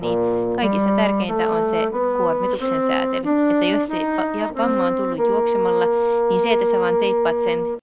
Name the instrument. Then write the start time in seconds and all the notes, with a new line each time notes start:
bassoon
0.00 A#2
0.61 G3
1.27 A3
1.91 B3
2.59 C4
3.23 D4
3.88 D#4
4.54 C4
5.17 A#3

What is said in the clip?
niin kaikista tärkeintä on se kuormituksen säätely. Että jos se vamma on tullut juoksemalla, niin se, että sä vaan teippaat sen